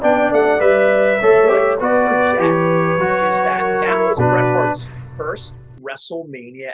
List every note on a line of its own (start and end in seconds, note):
0.00 0.31 B3
0.00 0.59 D4
0.00 1.19 D5
0.00 0.32 G5
0.31 0.60 A3
0.31 0.60 F#5
0.59 1.20 G3
0.59 1.18 B4
0.59 1.79 E5
1.19 1.80 A3
1.19 1.48 A4
1.19 1.79 C#5
1.48 1.77 G4
1.79 2.38 B3
1.79 2.37 F#4
1.79 3.57 B4
1.79 2.40 D5
2.37 2.98 E3
2.37 2.97 G4
2.37 4.18 C#5
2.98 4.16 F#3
2.98 3.87 F#4
3.57 4.16 A#4
3.87 4.16 E4
4.16 4.76 B2
4.16 4.78 D4
4.16 4.75 F#4
4.16 4.78 B4